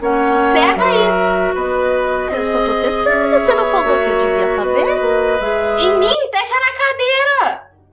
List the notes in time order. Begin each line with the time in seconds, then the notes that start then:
0.00 A#3 C#4 C#5 F#5
0.75 F#3 F#4 A#4 E5
1.54 B3 B4 D#5
2.28 C4 G#4 D#5
3.04 C#4 C#5 E5
3.44 B3
3.83 A#3 F#4
4.61 B3 B4 D#5
5.01 A#3
5.39 G#3 G#4 E5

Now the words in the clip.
sossega aí. Eu só tô testando, você não falou que eu devia saber? Em mim, deixa na cadeira.